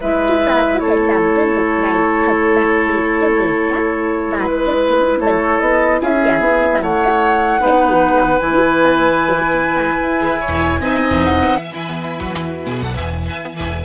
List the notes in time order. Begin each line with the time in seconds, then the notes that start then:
0.00 G#3 E4 B4 E5
0.79 A3 A4 C#5
4.38 G#3 B4
5.19 A3 A4 C#5
5.60 B3 D#5
6.01 C#4 G#4 E5
6.40 B3
6.81 A3 C#5 F#5
7.59 B3 D#4 B4
8.38 E3 E4 G#5
10.01 E4
10.40 C#5
10.80 C4 D#4 D#5
11.23 F#5